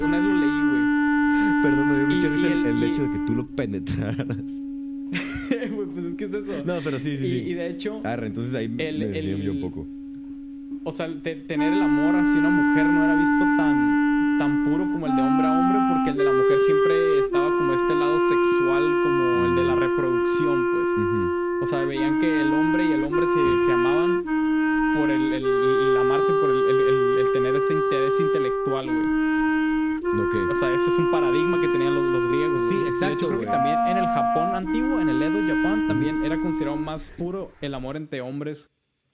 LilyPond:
\new Staff \with { instrumentName = "clarinet" } { \time 4/4 \tempo 4 = 52 d'2. cis'4~ | cis'1~ | cis'2 d'2~ | d'4 c'4 g'4 f'4~ |
f'2. dis'4 | f'4 dis'4 g'2~ | g'4 dis'4 f'2~ | f'4 ais4 dis'2 | }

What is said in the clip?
Una vez lo leí, güey. Perdón, me dio mucha risa el, el- el y- hecho de que tú lo penetraras. Güey, pues es que es eso. No, pero sí, sí, y, sí. y de hecho, Arre, entonces ahí me- el- me el- yo un poco. o sea, te- tener el amor hacia una mujer no era visto tan, tan puro como el de hombre a hombre, porque el de la mujer siempre estaba como este lado sexual, como el de la Mm. reproducción, pues. O sea, veían que el hombre y el hombre se, se amaban por el, el- el amarse, por el, el- tener ese interés intelectual, güey. Ok. O sea, ese es un paradigma que tenían los, los griegos. Sí, güey. Y De exacto, hecho, creo güey. que también en el Japón antiguo, en el Edo, Japón, también era considerado más puro el amor entre hombres.